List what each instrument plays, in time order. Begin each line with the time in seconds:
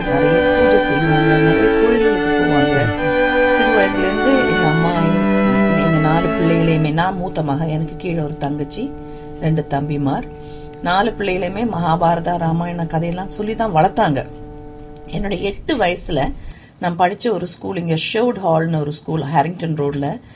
0.00 cello B3, viola D4, violin B4 G5
1.00 cello C#4, viola E4, violin A4
2.00 cello D4, viola D4, violin F#5
2.96 cello B3, violin B4 G5
3.94 cello A3, violin F#4 F#5
4.94 cello G3, violin B4 E5
5.92 cello A3, viola C#4, violin A4
6.87 cello D3, viola D4, violin F#5